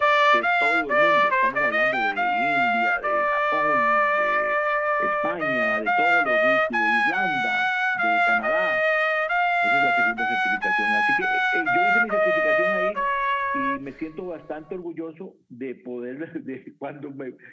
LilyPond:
\new Staff \with { instrumentName = "trumpet" } { \time 4/4 \tempo 4 = 139 d''4 f''4 d''4 c''8 d''8 | dis''8 g''8 f''2 d''4~ | d''1~ | d''8 dis''4 f''4 dis''4 gis''8~ |
gis''8 fis''2 f''4 dis''8~ | dis''4. f''2 fis''8~ | fis''8 gis''4. fis''4 f''4 | dis''2 cis''2 | }